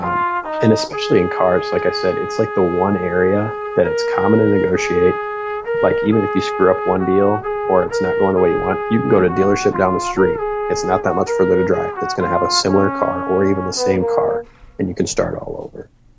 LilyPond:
\new Staff \with { instrumentName = "trombone" } { \time 4/4 \tempo 4 = 133 f'4 dis'4 gis'2~ | gis'1~ | gis'8 ais'2 gis'4.~ | gis'8 ais'4 gis'2 fis'8~ |
fis'8 gis'4 ais'4 gis'4.~ | gis'8 fis'4 f'4 ais'8 gis'4~ | gis'8 fis'8 ais'4 gis'8 fis'8 f'4 | cis'2~ cis'8 b8 ais4 | }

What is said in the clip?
Um, and especially in cars, like I said, it's like the one area that it's common to negotiate like even if you screw up one deal or it's not going the way you want, you can go to a dealership down the street. It's not that much further to drive. That's going to have a similar car or even the same car, and you can start all over.